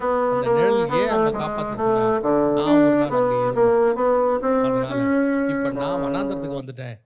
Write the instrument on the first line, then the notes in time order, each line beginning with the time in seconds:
bassoon
0.00 B3
0.44 A#3
0.88 B3
1.08 A3
1.33 G#3
1.76 A3
2.22 D3
2.64 D4
3.09 B3
3.54 A#3
3.95 B3
4.41 C4
4.89 C#4
5.74 C#3